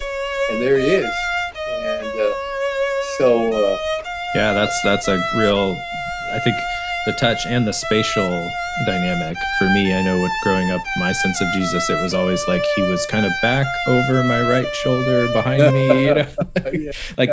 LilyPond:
\new Staff \with { instrumentName = "violin" } { \time 4/4 \tempo 4 = 119 cis''4. dis''8 f''4 dis''4 | cis''2. dis''4 | f''2 e''4 f''4~ | f''2.~ f''8 e''8~ |
e''8 f''2 g''4 a''8~ | a''4. g''4 f''8 e''4 | d''2 g''4 f''4 | e''4 d''2 c''4 | }